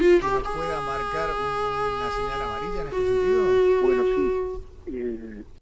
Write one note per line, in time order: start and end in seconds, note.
0.00 0.21 F4
0.21 0.42 G4
0.44 2.91 G#4
2.91 4.56 F#4